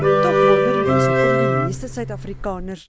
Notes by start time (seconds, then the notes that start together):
0.00 G3 G4 B4 D5
0.84 C3 C5 E5